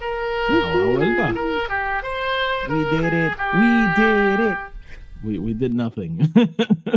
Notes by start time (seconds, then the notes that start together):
0.00 A#4
0.99 G#4
1.35 A#4
1.69 G4
2.02 C5
2.69 A#4
3.02 G#4
3.37 G4